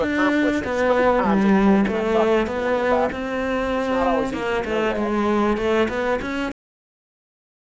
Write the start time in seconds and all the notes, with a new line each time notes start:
0.01 D4
0.64 B3
1.23 G3
1.87 A3
2.47 B3
3.12 C4
4.33 A#3
4.64 A3
4.95 G#3
5.57 A3
5.88 B3
6.21 C#4